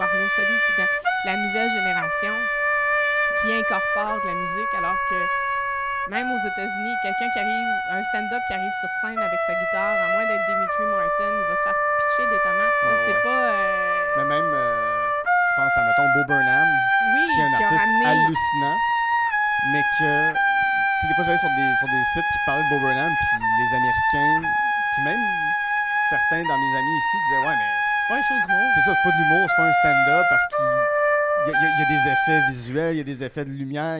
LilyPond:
\new Staff \with { instrumentName = "trumpet" } { \time 4/4 \tempo 4 = 59 d''4 fis''4 d''2 | cis''2 fis''2~ | fis''4 e''4. d''4.~ | d''2. f''4 |
g''4 a''4 ais''4 gis''4 | g''4. gis''4. a''4 | gis''2 ais''4 gis''4 | g''4 f''4 d''4 g''4 | }